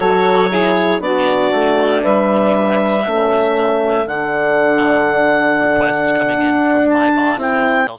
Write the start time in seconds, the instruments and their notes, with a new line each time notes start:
0.00 bassoon F#3, horn F#4, saxophone A4, clarinet C#5
0.49 horn E4, saxophone G#4
1.00 bassoon B3, horn D4, saxophone F#4, clarinet D5
1.51 bassoon A3
2.03 bassoon G3, saxophone B4, clarinet E5
3.04 bassoon A3, horn C#4, saxophone A4
4.06 bassoon D3, horn D4, clarinet F#5
6.36 bassoon D4
6.88 clarinet A5
7.36 bassoon C4, horn E4, clarinet G5